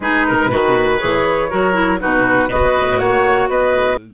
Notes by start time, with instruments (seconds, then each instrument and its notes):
0.00 bassoon G#3, clarinet D#4, oboe G#4, flute B4
0.27 oboe A#4
0.50 bassoon D#3, clarinet F#4, oboe B4
0.98 bassoon E3, clarinet G#4, flute C#5
1.49 bassoon F#3, clarinet F#4, oboe A#4
1.73 clarinet E4
1.99 bassoon B2, clarinet D#4, oboe F#4, flute B4
2.49 bassoon B3, clarinet F#4, oboe B4, flute D#5
2.98 bassoon A#3, oboe C#5, flute F#5
3.48 bassoon B3, oboe B4, flute D#5